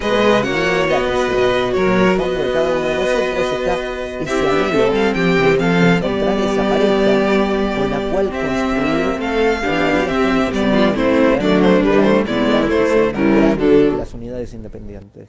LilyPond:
<<
  \new Staff \with { instrumentName = "violin" } { \time 4/4 \tempo 4 = 137 dis''4 fis''4 dis''2 | cis''4 dis''2.~ | dis''4.~ dis''16 e''4. f''8 g''16~ | g''8. f''4 d''2~ d''16~ |
d''2. e''4~ | e''4 f''2 e''4 | d''4 c''4 d''8 c''8 b'8 c''8 | d''4 c''4 ais'4 a'4 | }
  \new Staff \with { instrumentName = "violin" } { \time 4/4 b'4 cis''4. b'4. | ais'4 b'2.~ | b'4.~ b'16 g'4 a'4 g'16~ | g'8. a'4 g'2~ g'16~ |
g'1~ | g'4 a'4 g'2~ | g'8 f'8 e'4 d'2 | e'2 cis'4 d'4 | }
  \new Staff \with { instrumentName = "viola" } { \time 4/4 gis'4 fis'2.~ | fis'1~ | fis'4.~ fis'16 e'8 d'8 c'4~ c'16~ | c'4.~ c'16 b2~ b16~ |
b2. c'4~ | c'2 d'4 c'4 | b4 c'4 a4 g8 a8 | b4 a4 e4 fis4 | }
  \new Staff \with { instrumentName = "cello" } { \time 4/4 gis4 ais4 b4 b,4 | fis4 b2.~ | b4.~ b16 c'8 b8 a8 g8 f16~ | f16 e8 f4 g2~ g16~ |
g2. c'4 | ais4 a4 b4 c'4 | g4 a4 fis4 g4 | gis4 a4 g4 d4 | }
>>